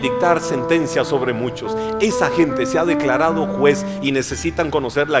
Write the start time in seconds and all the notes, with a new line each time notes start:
0.00 B3
0.38 E3
1.63 A3
2.08 B3
2.47 C4
2.84 D4
3.27 G3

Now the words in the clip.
dictar sentencia sobre muchos. Esa gente se ha declarado juez y necesitan conocer la